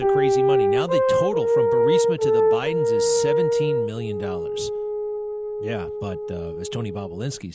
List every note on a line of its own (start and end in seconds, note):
0.00 0.87 G4
0.87 1.31 C5
1.32 2.18 A#4
2.18 2.62 A4
2.62 3.94 A#4
3.94 7.42 G#4